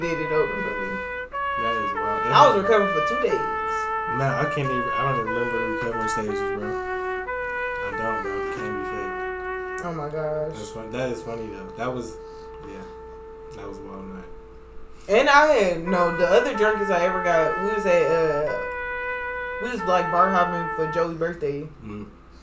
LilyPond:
\new Staff \with { instrumentName = "trumpet" } { \time 4/4 \tempo 4 = 91 b'2 cis''4 a'4 | d''4 a'4. d''8 cis''4 | b'4 a'8 g'8 fis'4 b'4 | a'8 g'8 fis'2 a'4~ |
a'1~ | a'1 | b'4 a'2. | b'2 a'2 | }